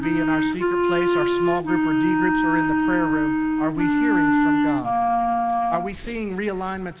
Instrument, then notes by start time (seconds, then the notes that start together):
clarinet
0.00 D#4
0.58 F4
1.63 D#4
3.75 D4
4.82 A#3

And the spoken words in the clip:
be in our secret place, our small group or D groups, or in the prayer room, are we hearing from God? Are we seeing realignments